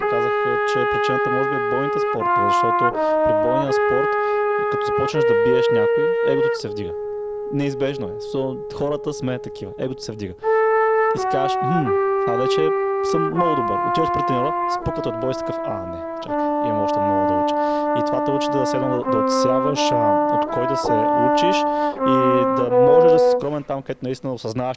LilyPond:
\new Staff \with { instrumentName = "trombone" } { \time 4/4 \tempo 4 = 82 gis'2. f'4 | dis'4 gis'2 ais'4~ | ais'4 gis'2.~ | gis'2~ gis'16 a'4 fis'8.~ |
fis'16 g'2 f'4.~ f'16~ | f'16 e'2 d'4.~ d'16~ | d'2 c'4 d'4 | e'8 d'4. c'4 b4 | }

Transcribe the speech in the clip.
казах, че причината може би е бойните спортове, защото при бойния спорт, като започнеш да биеш някой, егото ти се вдига. Неизбежно е. Хората сме такива. Егото се вдига. И си кажеш, хм, а вече съм много добър. Отиваш при тренера, спукват от бой и такъв, а не, чакай, имам още много да уча. И това те учи да седно да, да отсяваш а, от кой да се учиш и да можеш да си скромен там, където наистина осъзнаваш,